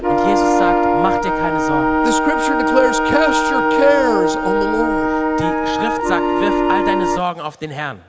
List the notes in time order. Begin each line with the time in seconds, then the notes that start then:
0.00 D4 F4 A#4 F5
1.19 D#4 G5
3.60 D#3
4.78 D#4
5.38 G#5
5.98 D4 F4 A#5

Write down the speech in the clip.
Und Jesus sagt, mach dir keine Sorgen. The scripture declares, Cast your cares on the Lord. Die Schrift sagt, wirf all deine Sorgen auf den Herrn.